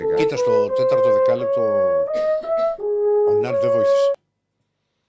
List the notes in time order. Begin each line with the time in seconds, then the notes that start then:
0.00 A4
0.34 B4
0.68 C5
1.38 C#5
2.07 D#5
2.43 E5
2.78 G#4
3.47 C#5